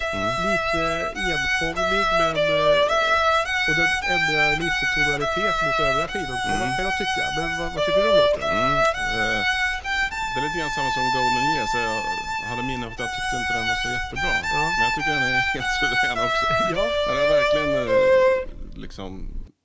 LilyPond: \new Staff \with { instrumentName = "violin" } { \time 4/4 \tempo 4 = 104 e''2 fis''4 e''4 | d''4 e''4 fis''4 g''4 | fis''4 e''4. fis''4.~ | fis''4. d''4 e''4 fis''8~ |
fis''4 g''8 a''2~ a''8~ | a''2~ a''8 fis''4.~ | fis''8 g''8 a''4 g''4 fis''4 | e''4 d''2 c''4 | }